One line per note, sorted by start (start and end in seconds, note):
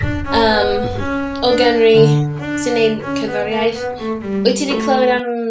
0.02 0.25 D4
0.25 0.48 C#4
0.48 0.96 B3
0.99 1.47 C#4
1.47 1.94 D4
1.94 2.39 D3
2.39 3.00 D4
3.02 3.26 C#4
3.27 3.50 B3
3.50 3.74 A#3
3.74 3.98 B3
3.99 4.21 A3
4.21 4.70 G3
4.73 5.19 A3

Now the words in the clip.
Um, mm -hmm o Gymru sy'n neud cyfariaeth. Wyt ti wedi clywed am